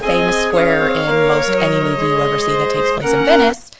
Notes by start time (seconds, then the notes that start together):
0.00 C4 G#4 D#5 G#5
0.52 C#4 C#5 F5
0.78 C4
1.05 A#3 A#4
1.46 F#3
1.57 D#5
1.97 G#3 G#4
2.47 C5
3.00 A#3 C#4 A#4 F#5